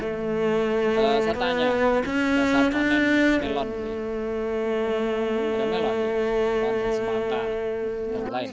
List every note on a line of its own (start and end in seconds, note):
0.00 1.34 A3
1.34 2.03 B3
2.05 2.71 C#4
2.71 3.40 D4
3.42 8.25 A3